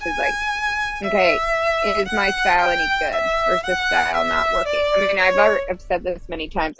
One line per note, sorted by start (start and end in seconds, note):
0.00 1.03 G#5
1.03 2.05 E5
2.05 2.57 F#5
2.58 3.10 G5
3.12 3.63 E5
3.63 4.13 F#5
4.13 4.65 E5
4.65 5.17 D5
5.18 5.70 C#5